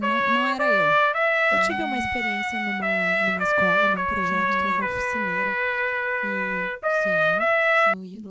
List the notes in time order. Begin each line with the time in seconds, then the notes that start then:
0.01 C#5
0.58 D5
1.14 E5
1.70 F#5
2.82 E5
3.39 D5
3.96 C#5
4.81 B4
6.82 D#5
7.39 E5